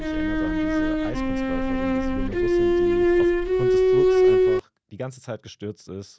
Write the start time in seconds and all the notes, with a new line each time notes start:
0.00 D#4
1.12 C4
2.33 F4
3.46 F#4